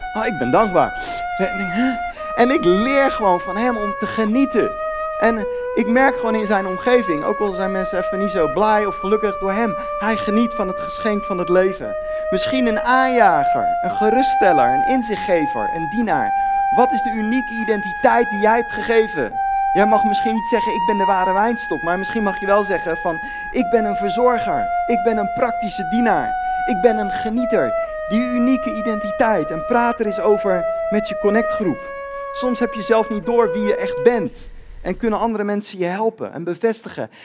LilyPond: \new Staff \with { instrumentName = "flute" } { \time 4/4 \tempo 4 = 56 fis''4 f''4 dis''4 cis''4 | dis''4 b'4 cis''4 dis''4 | d''2. dis''4 | f''4 g''4 gis''4 g''4 |
gis''2 g''4 ais''4 | gis''2 f''2 | fis''4. e''8 dis''2 | e''4 dis''8 cis''4. b'4 | }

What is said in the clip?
Oh, ik ben dankbaar. En ik leer gewoon van hem om te genieten. En ik merk gewoon in zijn omgeving, ook al zijn mensen even niet zo blij of gelukkig door hem, hij geniet van het geschenk van het leven. Misschien een aanjager, een geruststeller, een inzichtgever, een dienaar. Wat is de unieke identiteit die jij hebt gegeven? Jij mag misschien niet zeggen, ik ben de ware wijnstok, maar misschien mag je wel zeggen van, ik ben een verzorger, ik ben een praktische dienaar, ik ben een genieter. Die unieke identiteit. En praat er eens over met je connectgroep. Soms heb je zelf niet door wie je echt bent. En kunnen andere mensen je helpen en bevestigen.